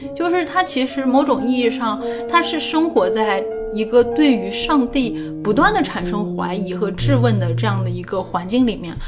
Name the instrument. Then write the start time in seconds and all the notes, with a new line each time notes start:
tuba
0.00 C#4
0.99 C4
1.99 A#3
3.00 A3
4.00 A#3
5.00 D#3
5.50 F3
5.76 F#3
5.99 F3
6.99 A#2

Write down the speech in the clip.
就是它其实某种意义上，它是生活在一个对于上帝不断的产生怀疑和质问的这样的一个环境里面。